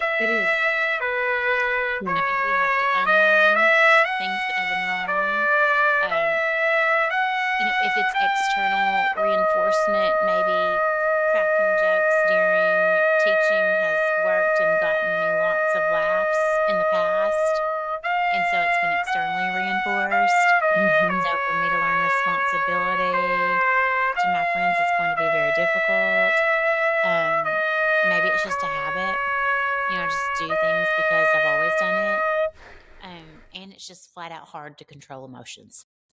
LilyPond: \new Staff \with { instrumentName = "trumpet" } { \time 4/4 \tempo 4 = 59 e''4 b'4 cis''4 dis''8 e''8 | fis''4 d''4 e''4 fis''4 | g''4 dis''2.~ | dis''1~ |
dis''4.~ dis''16 f''4 fis''4 f''16~ | f''16 dis''8 cis''2 c''4 f''16~ | f''8. e''2~ e''16 dis''4 | cis''2 dis''2 | }